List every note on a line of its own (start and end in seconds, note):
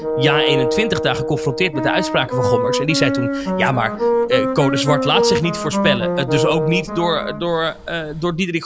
0.00 1.71 D#3
1.71 2.28 D#4
2.28 2.85 B3
2.85 3.43 C#4
3.45 3.71 F#3
3.71 3.98 G#3
3.98 4.26 A#3
4.30 4.56 C4
4.56 4.84 C#4
4.84 5.12 C4
5.12 5.40 A#3
5.42 5.70 G#3
5.71 5.98 G3
5.98 6.25 F3
6.25 6.83 D#3
6.86 7.44 G#3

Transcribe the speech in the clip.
Ja 21 daar geconfronteerd met de uitspraken van Gommers. En die zei toen, ja maar uh, code zwart laat zich niet voorspellen. Dus ook niet door, door, door Diederik